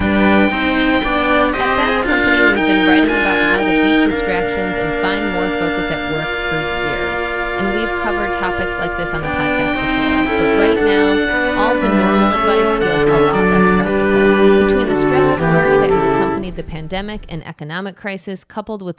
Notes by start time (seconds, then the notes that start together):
0.00 G3 D4 B4 G5
0.49 C4 D#4 C5
1.03 B3 D4 D5
1.52 C4 G4 C5 D#5
1.78 G#4
2.03 D4 F4 A#4 F5
2.55 D#4 G5
3.07 D4 F4 G#5
3.56 D#4 G5
4.10 A#3 D4 F5
6.15 F4 D5
9.21 B3 D4 G5
9.74 C4 D#4 C5
10.24 C#4 E4 A4
10.76 D4 F#5
11.29 B3 B4
11.81 G3 E5
12.30 A3 C#4 A4
12.80 D3 D4 F#5
13.07 C#4 E5
13.32 F#3 D4 D5
13.83 G3 G4 B4
14.84 D3 F#4 A4
15.12 C4
15.36 E3 B3 G4
15.65 D3
15.88 C#3 E4 A4